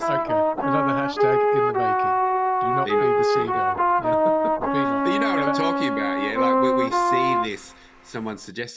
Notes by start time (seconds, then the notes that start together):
0.00 E4
0.26 D#4
0.61 C#4
1.16 G#4
1.74 F#4
2.88 G#4
3.47 F#4
3.77 F4
4.02 D#4
4.64 C#4
6.33 C4
6.90 F4